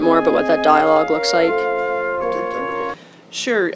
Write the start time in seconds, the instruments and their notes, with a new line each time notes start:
0.00 tuba C4, trombone G#4, horn D#5, trumpet G#5
0.74 tuba C#4, trumpet F5
1.09 trombone A#4, horn C#5
1.46 tuba A3, trombone F4, horn C5
2.20 tuba A#3, trumpet C#5
2.57 tuba C#4, horn A#4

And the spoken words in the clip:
more about what that dialogue looks like? We'll. Sure.